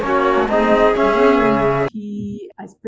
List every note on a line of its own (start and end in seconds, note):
0.00 0.47 A#3
0.00 0.48 C#4
0.00 0.47 C#5
0.07 0.50 F#4
0.48 0.95 C4
0.48 0.94 D#4
0.48 1.88 G#4
0.48 0.94 D#5
0.94 1.87 C#4
0.94 1.41 C#4
0.94 1.88 E5
1.41 1.87 C#3